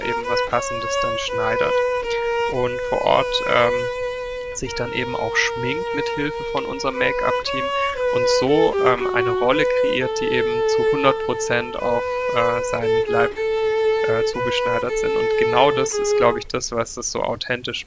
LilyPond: \new Staff \with { instrumentName = "violin" } { \time 4/4 \tempo 4 = 117 ais'8 b'8 cis''4. b'4. | ais'4 b'2.~ | b'4 ais'2.~ | ais'4. b'4 cis''4 b'8~ |
b'8 a'8 g'8 fis'4 b'4 a'8~ | a'2. b'4~ | b'4 a'8 gis'8 a'2 | b'4 a'2 gis'4 | }